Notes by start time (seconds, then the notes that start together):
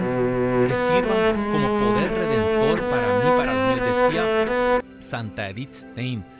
0.00 B2
0.69 B3
1.03 A3
1.34 G#3
2.08 A3
2.78 B3
3.44 C4
3.78 B3
4.13 A3
4.47 B3